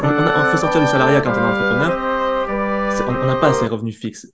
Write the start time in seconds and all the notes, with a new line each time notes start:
0.00 D4 A4 D5 F#5
0.32 C4
0.62 B3 D4 G5
0.94 A3
1.24 G3 G4 C5 F5
1.57 B4
1.83 C4 C5 D#5
2.47 G3 B4 D5
3.07 C4 C5 D#5
3.40 A#3